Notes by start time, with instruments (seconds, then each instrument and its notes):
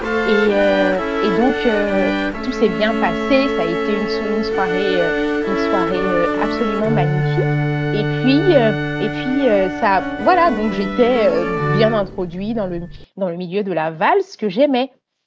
0.00 double bass A3, cello A4, viola C5, oboe F5
0.48 double bass B3, cello D4, viola B4, oboe G5
0.95 double bass C#4, cello E4, viola A4, oboe E5
1.40 double bass D4, cello D4, oboe F#5
1.87 double bass G3, viola B4, oboe G5
2.32 double bass A3, cello C#4, viola A4, oboe E5
4.52 cello D4, double bass D4, oboe F#5
5.42 double bass C#4, cello E4, oboe E5
5.90 double bass F#3, cello D4, oboe D5
6.37 double bass A3, oboe E5
6.60 cello C#4
6.84 double bass D3, cello D4, oboe F#5
9.26 double bass D4
9.95 double bass C#4
10.18 double bass B3, viola B4
10.43 double bass A3
10.62 double bass G3, oboe E5
11.10 double bass A3, cello C#4, viola A4
11.34 oboe D5
11.56 double bass D3, cello F#4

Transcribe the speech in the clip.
Et, euh, et donc, tout s'est bien passé. Ça a été une, une soirée, une soirée absolument magnifique. Et puis, et puis ça, voilà, donc j'étais bien introduit dans le, dans le milieu de la valse que j'aimais.